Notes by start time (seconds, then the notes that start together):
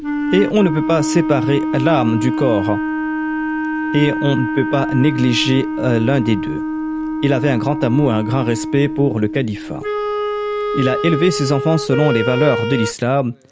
0.00 D4
0.53 D#4
9.81 G#4
11.88 A#4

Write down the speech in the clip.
Et on ne peut pas séparer l'âme du corps. Et on ne peut pas négliger euh, l'un des deux. Il avait un grand amour et un grand respect pour le califat. Il a élevé ses enfants selon les valeurs de l'islam